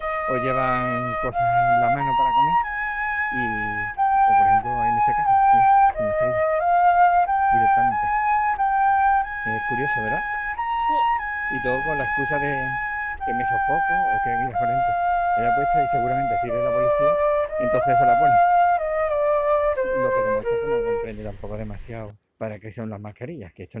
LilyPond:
\new Staff \with { instrumentName = "flute" } { \time 4/4 \tempo 4 = 91 dis''2 f''4 ais''4 | gis''2 g''4 gis''4 | g''4 dis''4 f''4 g''4 | gis''4 g''4 gis''2 |
ais''4 gis''2. | g''2 f''2~ | f''4 d''4. dis''8 f''4~ | f''8 dis''8 d''4 c''4 ais'4 | }